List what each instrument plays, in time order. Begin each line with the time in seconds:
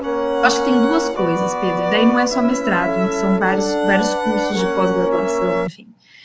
0.00 bassoon A#3, trombone C#4, horn C#5, violin F#5
1.14 bassoon B3, trombone F#4, horn B4, violin D5
2.29 bassoon C#4, trombone E4, violin E5
2.84 horn A4
3.40 trombone D4, bassoon D4, violin F#5
3.96 horn B4
4.55 bassoon A#3, trombone C#4, horn C#5
5.11 violin E5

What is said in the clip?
acho que tem duas coisas, Pedro, e daí não é só mestrado, são vários, vários cursos de pós-graduação, enfim.